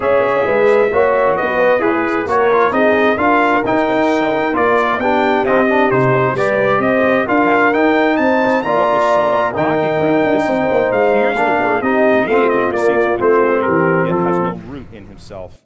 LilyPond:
<<
  \new Staff \with { instrumentName = "trumpet" } { \time 4/4 \tempo 4 = 132 e''2. dis''4 | b'4 cis''4 dis''4 f''4 | g''2 d''4 g''4 | dis''4 c''4 d''4 dis''4 |
f''4 g''4 a''4 ais''4~ | ais''4 g''2. | f''2 dis''4 f''8 dis''8 | d''4 c''4 ais'4 a'4 | }
  \new Staff \with { instrumentName = "horn" } { \time 4/4 cis''4 b'4 cis''4 b'4 | gis'4 ais'4 gis'4 ais'4~ | ais'2. g'4~ | g'2 b'4 c''4 |
ais'2 c''4 d''4~ | d''4 ais'2 c''4~ | c''4 ais'8 gis'8 g'4 f'4~ | f'2 g'4 f'4 | }
  \new Staff \with { instrumentName = "trombone" } { \time 4/4 gis'2 fis'2 | gis'4 fis'8 f'8 dis'4 f'4 | dis'2 f'4 d'4 | c'8 d'8 dis'4 g'2 |
f'4 dis'2 f'4~ | f'4 dis'2.~ | dis'4 d'4 dis'4 c'4 | ais4 c'2. | }
  \new Staff \with { instrumentName = "tuba" } { \time 4/4 cis'4 gis4 ais4 b4 | e'4 ais4 c'4 d'4 | dis'2 ais4 b4 | c'4 c4 g4 c'4 |
d'4 dis'4 c'4 ais4~ | ais4 dis4 dis'8 d'8 c'8 ais8 | gis4 ais4 c'4 a4 | ais4 a4 e4 f4 | }
>>